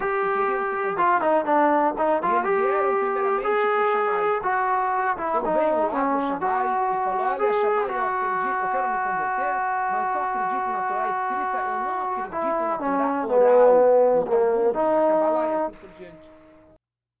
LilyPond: \new Staff \with { instrumentName = "trombone" } { \time 4/4 \tempo 4 = 122 g'2 f'8 dis'8 d'4 | dis'8 f'8 g'2 gis'4~ | gis'4 fis'4. e'8 dis'4 | cis'4 fis'2 gis'4 |
fis'1~ | fis'1~ | fis'4 e'4 cis'4 b4~ | b4 ais4 dis'2 | }